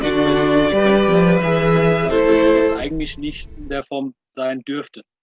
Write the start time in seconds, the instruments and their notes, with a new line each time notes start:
0.00 cello D3, viola D4, violin F#4 D5
0.72 cello G3, viola G4, violin B4
1.07 cello F3
1.40 cello E3, viola G#4, violin E5
2.09 cello A3, viola E4, violin A4 C5